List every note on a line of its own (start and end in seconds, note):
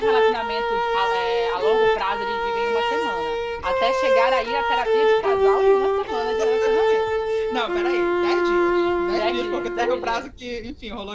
0.00 0.35 A4
0.35 1.57 A#4
1.60 1.98 A4
1.98 3.60 A#4
3.63 4.44 C5
4.44 4.85 A#4
4.85 5.23 A4
5.23 6.04 G4
6.07 7.67 A4
7.67 10.10 F4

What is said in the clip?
um relacionamento a, é, a longo prazo, eles vivem em uma semana. Até chegar aí a terapia de casal em uma semana de relacionamento. Não, peraí, 10 dias. 10 dias, porque teve o prazo que, enfim, rolou